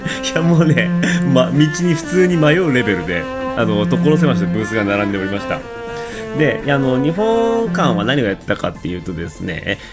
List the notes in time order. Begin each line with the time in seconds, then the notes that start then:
0.00 C4
0.54 F3
1.57 F4
1.82 E4
2.03 D4
2.32 C4
2.57 A#3
3.09 C4
3.60 F3
4.60 F4
4.86 E4
5.12 D4
5.36 C4
5.61 A#3
6.13 A3
6.64 B3
7.17 C4
7.63 F3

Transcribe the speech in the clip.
いやもうね、ま、道に普通に迷うレベルで、あの、所狭しとブースが並んでおりました。で、あの、日本館は何をやってたかっていうとですね、